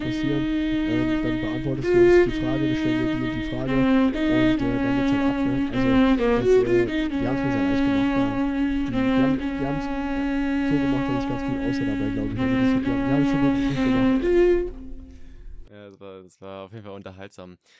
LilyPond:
\new Staff \with { instrumentName = "viola" } { \time 4/4 \tempo 4 = 131 dis'1 | f'4 dis'2. | c'4 dis'4 cis'2~ | cis'8 c'4 ais8 fis'8 f'8 dis'8 cis'8~ |
cis'2.~ cis'8 c'8~ | c'8 cis'2.~ cis'8~ | cis'2. c'4 | cis'2 c'4 f'4 | }